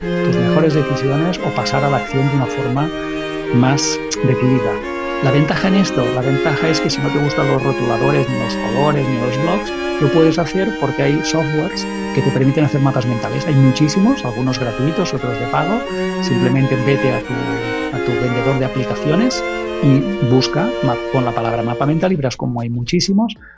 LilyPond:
<<
  \new Staff \with { instrumentName = "violin" } { \time 4/4 \tempo 4 = 87 c''8 d''8 dis''4 f''2 | dis''4 ais'4 b'4 cis''4 | dis''4 f''4 fis''4 gis''4 | ais''4 gis''2 g''4~ |
g''4 ais''4 gis''2~ | gis''2 f''4 ais''4 | gis''4 fis''4 f''4 dis''4 | f''8 dis''8 d''2. | }
  \new Staff \with { instrumentName = "violin" } { \time 4/4 gis'4 g'4 c''4 ais'8 gis'8 | g'2 gis'4 f'4 | dis'4 gis'4 ais'8 c''8 cis''4~ | cis''4 c''4 d''4 ais'4~ |
ais'2 c''2~ | c''4 dis''4 cis''2 | c''4 ais'4 gis'8 ais'8 c''4~ | c''4 ais'2. | }
  \new Staff \with { instrumentName = "viola" } { \time 4/4 f'4 dis'2 d'4 | dis'2. cis'4 | gis'8 fis'8 f'8 dis'8 cis'8 dis'8 f'4 | dis'2 f'4 dis'4~ |
dis'1~ | dis'4 gis'2 fis'8 f'8 | dis'4 cis'8 dis'8 f'8 g'8 gis'8 fis'8 | f'1 | }
  \new Staff \with { instrumentName = "cello" } { \time 4/4 f4 c'8 ais8 gis4 ais4 | dis2 gis4 ais4 | c'4 cis'8 c'8 ais4 gis4 | g4 gis4 cis'4 dis'4~ |
dis'4 g4 gis2~ | gis4 c'4 cis'4 fis4 | gis4 ais8 c'8 cis'4 gis4 | a4 ais2. | }
>>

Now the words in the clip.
tus mejores decisiones o pasar a la acción de una forma más decidida. La ventaja en esto, la ventaja es que si no te gustan los rotuladores, ni los colores, ni los blogs, lo puedes hacer porque hay softwares que te permiten hacer mapas mentales. Hay muchísimos, algunos gratuitos, otros de pago. Simplemente vete a tu, a tu vendedor de aplicaciones y busca, pon la palabra mapa mental y verás como hay muchísimos